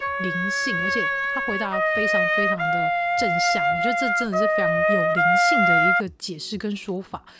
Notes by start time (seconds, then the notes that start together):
0.00 C#5
1.71 D#5
2.58 F5
4.32 D#5
5.15 F5